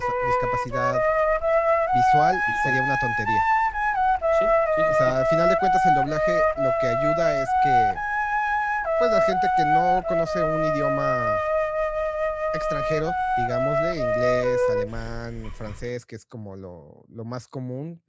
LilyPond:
\new Staff \with { instrumentName = "flute" } { \time 4/4 \tempo 4 = 129 b'4. cis''8 dis''4 e''4 | fis''4 gis''2 a''4 | gis''8 fis''8 e''4 dis''4 e''4 | fis''4 dis''4 e''2 |
fis''4 gis''2 e''4 | fis''4. e''8 dis''2~ | dis''1 | fis''4 e''4 dis''4 b'4 | }